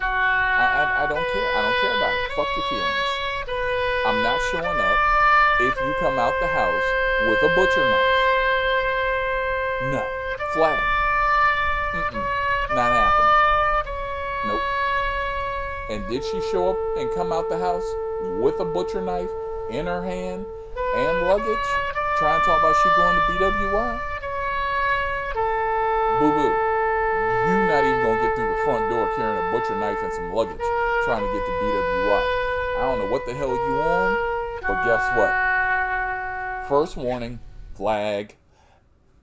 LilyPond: \new Staff \with { instrumentName = "oboe" } { \time 4/4 \tempo 4 = 52 fis'4 b'4 cis''4 b'4 | d''4 c''2.~ | c''4 d''4. cis''8 d''4 | cis''2 a'2~ |
a'2 b'8 cis''8 d''4~ | d''4 cis''4 a'2~ | a'2~ a'8 ais'8 b'4~ | b'4 ais'4 fis'2 | }